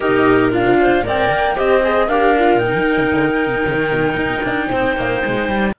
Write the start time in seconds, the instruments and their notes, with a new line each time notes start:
0.00 cello D#4, viola G4, clarinet A#4, flute D#5
0.51 cello D4, viola F4, flute F5
0.81 clarinet C5
1.03 cello C4, viola A#4, clarinet D5, flute G5
1.29 cello A#3
1.55 cello C4, viola G4, clarinet C5, flute D#5
1.83 viola G#4
2.07 cello D4, viola G4, clarinet A#4, flute F5
2.38 viola F4
2.58 cello D#4, flute G5
2.64 viola D#4
3.66 cello D#3
4.16 cello D#4
4.43 cello D4
4.68 cello C4, clarinet C5
4.96 cello A#3
5.24 cello G#3
5.48 cello G3